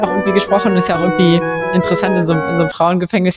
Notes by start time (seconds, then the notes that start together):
0.00 B3 D4 F#4 D5
0.23 E4 G#4
0.46 F#3 F#4 A#4 C#5
0.91 D#3 B4 F#5
1.38 E3 G#5
1.59 F#3 E4
1.79 G#3 E5
2.02 D#4 G#5
2.26 A#3 C#4 C#5 F#5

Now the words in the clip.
auch irgendwie gesprochen. ist ja auch irgendwie interessant in so, in so einem Frauengefängnis.